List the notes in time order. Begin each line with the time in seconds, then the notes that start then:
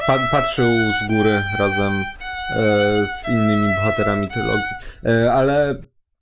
0.00 E5
0.57 F#5
1.09 G5
2.20 F#5
3.23 E5
4.29 F#5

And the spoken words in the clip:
pa, patrzył z góry razem z innymi bohaterami trylogii. E, ale